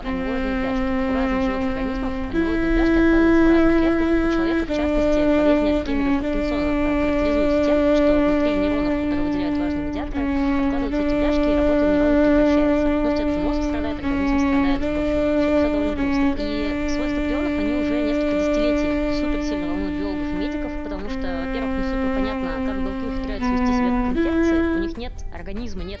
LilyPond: \new Staff \with { instrumentName = "viola" } { \time 4/4 \tempo 4 = 77 c'2. e'4~ | e'2 d'4. cis'8 | d'1~ | d'4 cis'4 d'2~ |
d'2 cis'4 d'4~ | d'8 cis'8 d'2.~ | d'2. c'4~ | c'2 b4 e'4 | }